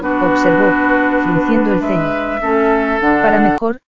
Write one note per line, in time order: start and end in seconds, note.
0.00 1.78 B3
0.00 2.38 D4
0.00 1.80 F#4
0.00 1.81 B4
1.80 2.40 G#3
1.80 2.39 B4
1.80 3.00 E5
2.40 3.00 A3
2.40 3.00 C#4
2.40 3.58 A4
3.00 3.58 D3
3.00 3.58 D4
3.00 3.58 F#5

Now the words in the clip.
observó, frunciendo el ceño. Para mejor,